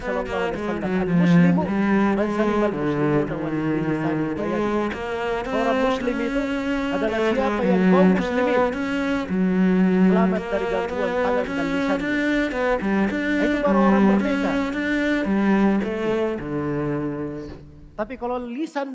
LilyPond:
\new Staff \with { instrumentName = "cello" } { \time 4/4 \tempo 4 = 110 b8 ais8 gis8 fis8 f4 g4 | gis4 d4 dis2 | gis4 ais4 c'4 cis'4~ | cis'4 a8 gis8 fis4 b4 |
cis'4 fis2 ais4 | b4 cis'4 d'4 b8 g8 | d'4 g4 cis'4 d'4 | g4 a4 d2 | }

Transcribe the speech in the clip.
sallallahu alaihi wasallam, al-muslimu man salim al-muslimuna wal milisani wa yadi. Seorang muslim itu adalah siapa yang kaum muslimin selamat dari gangguan tangan dan lisannya. Nah, itu baru orang merdeka. Iya. Tapi kalau lisan